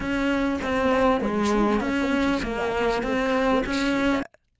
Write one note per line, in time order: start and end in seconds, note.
0.00 0.60 C#4
0.61 1.21 C4
1.21 1.80 G#3
1.80 2.41 C#4
2.42 3.02 A#3
3.02 3.63 C4
3.66 4.23 C#4